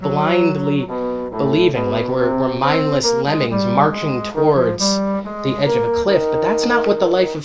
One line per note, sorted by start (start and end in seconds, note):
0.01 0.87 F#3
0.87 1.30 B2
1.31 1.73 A2
1.73 2.16 B2
2.17 2.61 C3
2.61 3.02 C4
3.02 3.24 A#3
3.26 3.48 G#3
3.50 3.89 G3
3.89 4.33 G#3
4.34 4.54 D#3
4.54 4.76 F3
4.79 5.22 G3
5.24 5.64 G#3
5.64 6.06 A#3
6.06 7.37 D#3